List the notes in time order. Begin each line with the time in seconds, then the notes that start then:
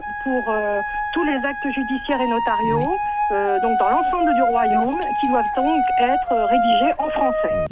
0.00 G#5
2.07 A#5
2.76 G#5
3.45 F#5
4.16 F5
4.49 F#5
4.87 G#5
5.54 F#5
6.25 F5
6.97 D#5